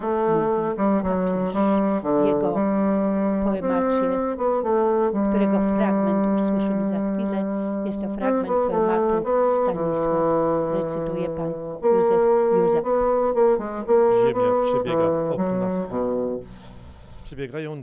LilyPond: \new Staff \with { instrumentName = "bassoon" } { \time 4/4 \tempo 4 = 117 a4. g8 fis4 g4 | d4 g2 c'4~ | c'8 b8 a4 g2~ | g1 |
c'8 b8 a4 b4 e4~ | e2. ais4~ | ais4 b4 ais8 gis8 ais4 | b4 e4 fis4 b,4 | }